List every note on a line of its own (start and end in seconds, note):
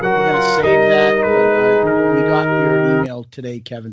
0.00 0.62 F#3
0.00 0.32 F#4
0.00 1.52 A#4
0.00 0.62 F#5
0.32 0.63 F4
0.62 1.24 G3
0.62 3.06 D#4
0.62 1.22 D#5
1.22 1.82 G#3
1.22 1.84 B4
1.52 2.44 G#4
1.82 3.05 D#3
1.82 3.06 A#4
2.47 3.06 G4